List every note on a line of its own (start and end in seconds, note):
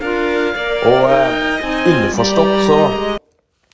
0.00 0.54 D4
0.00 0.55 F4
0.00 0.54 A#4
0.00 1.06 F5
0.55 1.07 A#3
0.55 1.61 A#4
0.55 1.08 D5
1.07 1.60 D#4
1.07 2.14 D#5
1.07 1.61 G5
1.61 2.12 C4
1.61 1.88 D#4
1.61 2.14 G#5
1.88 2.14 F4
2.12 2.91 G3
2.12 3.18 G4
2.12 2.70 D5
2.18 3.18 A#5
2.70 3.18 D#5
2.93 3.18 G#3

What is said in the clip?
Og eh, underforstått så